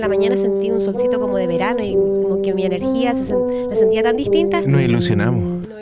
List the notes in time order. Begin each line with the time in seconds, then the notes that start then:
0.02 G3
0.94 B3
1.90 G3
2.80 C4
3.29 B3
3.73 A3
4.24 G3
4.69 F3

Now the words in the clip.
la mañana sentí un solcito como de verano y como que mi energía se sen- la sentía tan distinta. Nos ilusionamos. Nos